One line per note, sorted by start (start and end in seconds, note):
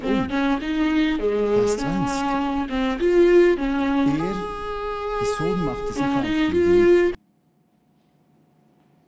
0.02 0.29 C4
0.29 0.59 C#4
0.61 1.19 D#4
1.19 1.78 G#3
1.78 2.67 C#4
2.69 2.98 C4
2.99 3.57 F4
3.57 4.16 C#4
4.18 5.96 G#4
5.96 6.23 C#4
6.23 6.52 D#4
6.52 7.11 F4